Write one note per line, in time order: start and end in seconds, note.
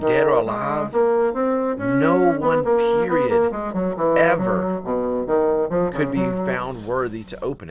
0.00 0.44 D#3
0.45 0.89 G#3
0.92 1.33 A#3
1.33 1.77 C4
1.77 2.40 C#4
2.40 2.62 B3
2.64 3.08 A#3
3.08 3.29 B3
3.29 3.51 A#3
3.51 3.73 G#3
3.73 3.95 F#3
3.96 4.37 E3
4.37 4.81 F#3
4.84 5.26 B2
5.26 5.69 D#3
5.69 5.91 F3
5.92 6.14 C#3
6.15 6.59 F#3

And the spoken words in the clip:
dead or alive, no one, period, ever could be found worthy to open